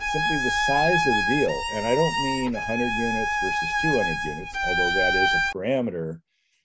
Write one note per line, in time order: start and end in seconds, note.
0.00 1.48 G#5
1.48 2.48 A#5
2.54 4.53 G#5
4.53 5.53 G5